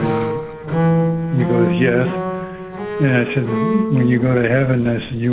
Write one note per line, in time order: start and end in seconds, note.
0.00 0.70 D#3
0.71 1.41 E3
1.41 2.07 F3
2.07 2.77 F#3
2.77 3.47 G#3
3.48 4.18 A3